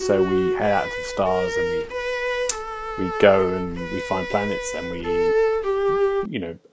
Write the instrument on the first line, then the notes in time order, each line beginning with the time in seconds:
viola
0.00 F#4
0.61 B4
1.25 A#4
1.89 B4
2.50 A4
3.76 B4
5.03 A4
5.63 G4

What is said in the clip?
So we head out into the stars and we we go and we find planets and we, you know,